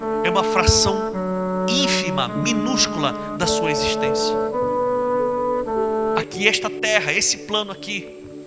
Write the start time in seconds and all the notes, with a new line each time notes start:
0.00 A3
1.12 F#3
2.26 G#3
3.40 A3
4.51 B3
5.65 A3